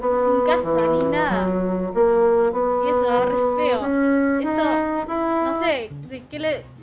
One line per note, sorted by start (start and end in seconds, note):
0.00 0.62 B3
0.62 1.25 E3
1.28 1.91 F#3
1.94 2.52 A#3
2.52 3.78 B3
3.80 4.43 C#4
4.43 5.06 D#4
5.07 5.70 E4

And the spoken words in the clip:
sin casa ni nada. Y eso es re feo. Eso, no sé, de qué le.